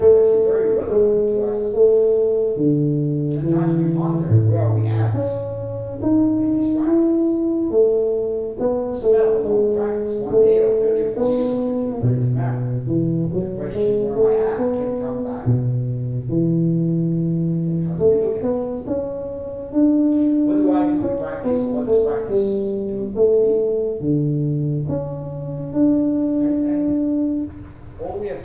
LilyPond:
\new Staff \with { instrumentName = "tuba" } { \time 4/4 \tempo 4 = 70 a4 gis4 a4 d4 | e4 a,4 cis'4 dis'4 | e'4 a4 b8 a8 gis4 | a4 b4 b,4 e8 fis8 |
gis8 a8 b4 b,4 e4~ | e4 a8 b8 cis'4 d'4~ | d'8 cis'8 b8 a8 g4 a4 | d4 cis'4 d'2 | }